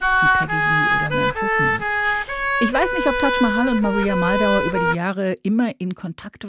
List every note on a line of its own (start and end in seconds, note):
0.00 0.46 F#4
0.48 1.10 G#4
1.10 1.32 B4
1.34 1.79 A4
1.79 2.24 G#4
2.28 2.72 C#5
2.72 3.82 B4
3.82 4.05 A#4
4.08 4.73 B4
4.73 4.95 A#4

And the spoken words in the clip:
wie Peggy Lee oder Memphis Minnie. Ich weiß nicht, ob Taj Mahal und Maria Maldauer über die Jahre immer in Kontakt